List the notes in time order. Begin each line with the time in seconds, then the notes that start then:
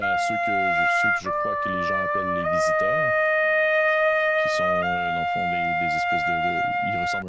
0.00 F5
1.24 D5
2.43 D#5
4.82 F5